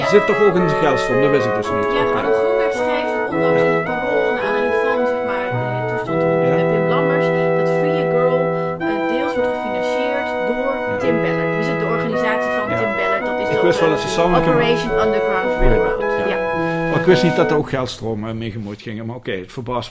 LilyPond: <<
  \new Staff \with { instrumentName = "trumpet" } { \time 4/4 \tempo 4 = 109 e''4 dis''2 cis''4 | fis''2 e''4 fis''4 | gis''4 fis''2 e''4~ | e''1 |
g''4 fis''2. | e''2 dis''4 e''4 | fis''4 gis''2 fis''4~ | fis''4 gis''2 fis''4 | }
  \new Staff \with { instrumentName = "horn" } { \time 4/4 dis''8 cis''4. c''4 gis'4 | cis''4 b'8 a'8 gis'4 b'4~ | b'2~ b'8 a'8 g'4~ | g'1 |
b'1~ | b'2.~ b'8 ais'8 | b'4. a'8 b'8 gis'8 cis''4 | b'2.~ b'8 a'8 | }
  \new Staff \with { instrumentName = "trombone" } { \time 4/4 e'8 gis'8 a'4 gis'8 fis'8 e'4~ | e'4 dis'4 b4 dis'4 | e'2 dis'4 b4~ | b1 |
e'4 dis'2. | gis'2 fis'4 e'4 | dis'4 e'2. | dis'4 e'2 dis'4 | }
  \new Staff \with { instrumentName = "tuba" } { \time 4/4 cis'4 fis4 gis4 cis'8 b8 | a4 b4 e4 b8 a8 | gis8 a8 b4 b,4 e4~ | e1 |
e'4 b2. | e2 b4 cis'4 | b8 a8 gis8 fis8 e4 a4 | b8 a8 gis8 fis8 e4 b4 | }
>>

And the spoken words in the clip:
er zit toch ook een geldstroom, dat wist ik dus niet. Ja, okay. Arno Grunberg schreef onlangs in het Parool, naar aanleiding van zeg maar, de hele toestand rond Pim Lammers, dat Free a Girl deels wordt gefinancierd door Tim Ballard. Dus de organisatie van Tim Ballard, dat is ik dat, wist wel dat ze samen Operation Underground Railroad. ja. Ik wist niet dat er ook geldstromen mee gemoeid gingen, maar oké, okay, het verbaast